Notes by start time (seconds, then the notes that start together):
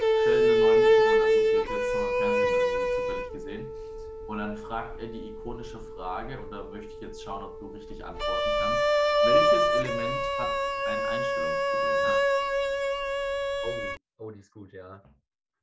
0.00 A4
1.66 B4
3.28 A4
8.19 D5
9.86 C#5